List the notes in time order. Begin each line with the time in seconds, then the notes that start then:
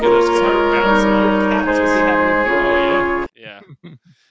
0.00 A#3 F4 A#4 C#5
0.41 G#3
0.82 G3 D#4
1.64 G#3 G#4 C5
2.44 C#3 F4 C#5